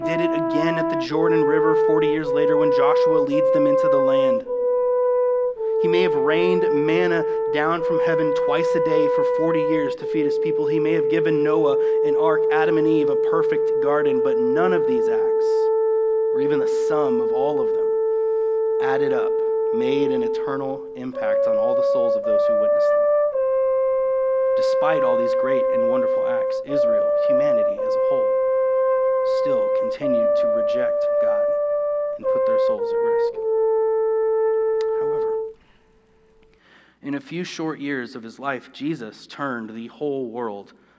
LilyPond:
\new Staff \with { instrumentName = "horn" } { \time 4/4 \tempo 4 = 54 e'4 a'4 b'4 c''4 | b'4 a'2 b'4~ | b'4 a'2.~ | a'1~ |
a'2. cis''4 | d''4 c''2. | d''4 c''2 d''4~ | d''4 c''8 ais'8 a'2 | }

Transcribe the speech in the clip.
did it again at the Jordan River 40 years later when Joshua leads them into the land. He may have rained manna down from heaven twice a day for 40 years to feed his people. He may have given Noah an ark, Adam and Eve a perfect garden, but none of these acts, or even the sum of all of them, added up made an eternal impact on all the souls of those who witnessed them. Despite all these great and wonderful acts, Israel, humanity as a whole, still continued to reject God and put their souls at risk. However, in a few short years of his life, Jesus turned the whole world